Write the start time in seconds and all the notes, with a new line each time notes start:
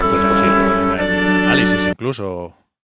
0.00 G3 C#4 E4 A4
0.96 F#3 D4 A4 D5